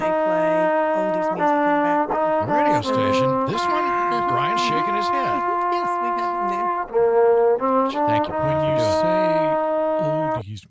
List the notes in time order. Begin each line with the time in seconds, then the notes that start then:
0.00 D#4
1.38 D4
2.12 D#4
2.47 D4
2.83 C4
3.52 F4
6.88 A#3
7.58 C4
7.93 D4
8.29 D#4